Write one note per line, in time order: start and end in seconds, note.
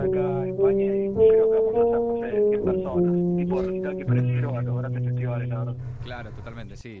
0.00 0.57 F#3
0.57 1.15 G3
1.15 1.73 A3
1.73 2.31 A#3
2.31 2.60 G#3
2.63 2.92 F#3
2.93 3.48 F3
3.48 4.06 F#3
4.06 5.81 B2